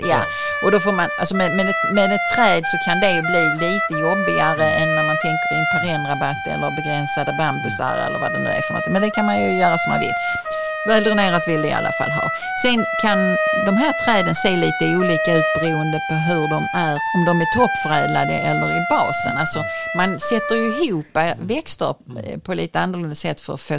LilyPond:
\new Staff \with { instrumentName = "trumpet" } { \time 4/4 \tempo 4 = 92 d''2 e''4 f''4 | g''4 f''8 e''8 d''4 dis''4 | f''4 g''2. | dis''2 f''2 |
dis''2 e''4 fis''8 e''8 | dis''4 e''4 fis''4 dis''4 | g''2 a''4 g''8 f''8~ | f''2 e''4 d''4 | }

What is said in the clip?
Ja. Och då får man, alltså med, med, ett, med ett träd så kan det ju bli lite jobbigare än när man tänker i en perennrabatt eller begränsade bambusar eller vad det nu är för något. Men det kan man ju göra som man vill. Väldränerat vill det i alla fall ha. Sen kan de här träden se lite olika ut beroende på hur de är, om de är toppförädlade eller i basen. Alltså man sätter ju ihop eh, växter eh, på lite annorlunda sätt för att få